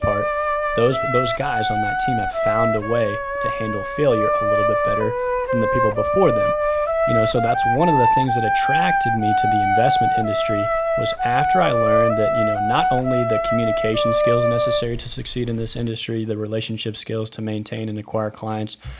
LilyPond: \new Staff \with { instrumentName = "flute" } { \time 4/4 \tempo 4 = 129 d''2 e''4 fis''4~ | fis''4 e''4 cis''2~ | cis''8. d''2 b'4 c''16~ | c''8. d''2 e''4 f''16~ |
f''16 g''8 a''4 g''2 fis''16~ | fis''2 e''2 | fis''4 d''4 e''4 fis''4 | e''2 d''2 | }